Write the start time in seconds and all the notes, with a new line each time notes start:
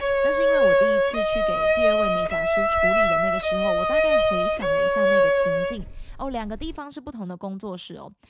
0.00 C#5
1.13 D#5
2.30 E5
3.42 D#5
4.60 C#5